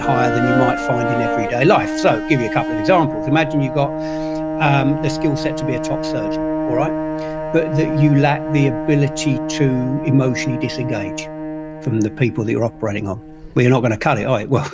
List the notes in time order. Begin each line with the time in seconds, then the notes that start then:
0.00 A#3 D4 F4 F5
0.38 C4
0.73 A#3 D4 A#4
1.50 D#4 G5
3.10 D#3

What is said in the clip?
higher than you might find in everyday life so give you a couple of examples imagine you've got um, the skill set to be a top surgeon, all right, but that you lack the ability to emotionally disengage from the people that you're operating on. Well, you're not going to cut it, you? Well,